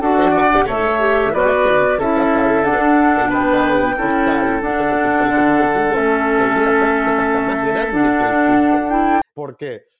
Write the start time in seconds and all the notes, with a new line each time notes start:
0.00 D4 F#4 A4 F#5
0.31 D5
0.51 G4
0.66 A3 A4 C#5 E5
0.99 G4
1.33 B3 F#4 B4 D5
1.98 C#4 E4 A4 E5
2.63 D4 F#5
3.29 B3 B4 G5
3.97 C#4 E4 A4
4.61 D4 F#5
5.28 D3
5.91 A3 C#4 E5
7.91 D4 F#5
8.89 E4 G5